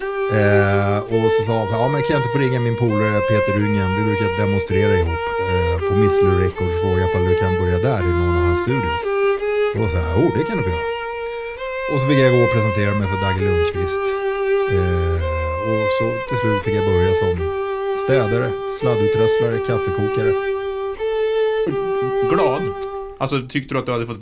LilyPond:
\new Staff \with { instrumentName = "violin" } { \time 4/4 \tempo 4 = 83 g'4. a'8 ais'2 | c''4 ais'4. a'8 ais'4 | g'4 a'2 f'4 | ais'8 g'8 gis'8 ais'2~ ais'8 |
c''2 ais'8 gis'8 g'4~ | g'4 c''4. b'8 a'4 | g'2 a'4 g'4~ | g'4 a'4 g'2 | }